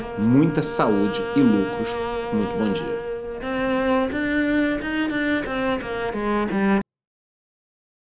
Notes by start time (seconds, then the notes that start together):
0.00 A#3
3.41 C4
4.11 D4
4.81 D#4
5.10 D4
5.46 C4
5.81 A#3
6.13 G#3
6.51 G3